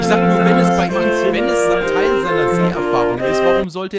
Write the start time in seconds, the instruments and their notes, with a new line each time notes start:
0.00 cello F3, horn C4, clarinet A4, flute F5
0.88 cello A3, horn F4, flute C5, clarinet C5
1.35 cello A#3, clarinet A#4, flute D5
1.81 cello D#4, horn G4, flute C5
2.07 cello C4
2.27 cello F4, horn F4, clarinet A4
2.51 cello F3
2.58 horn D#4
2.72 cello A#3, horn D4, clarinet F4, flute A#4
3.17 cello C4, horn G4, clarinet C5, flute D#5